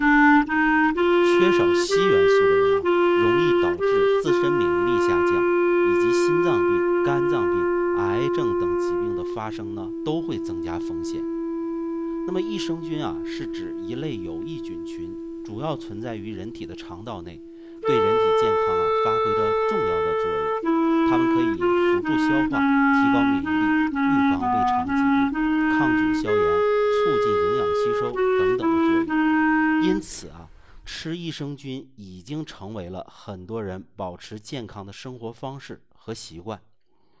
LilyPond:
\new Staff \with { instrumentName = "clarinet" } { \time 4/4 \tempo 4 = 64 d'8 dis'8 f'4 g'4 f'4 | g'8 f'2.~ f'8~ | f'2 e'2~ | e'1~ |
e'2. a'4~ | a'2 e'4 f'8 dis'8 | cis'4 dis'8 cis'8 b8 cis'8 dis'4 | gis'2 fis'8 e'8 dis'4 | }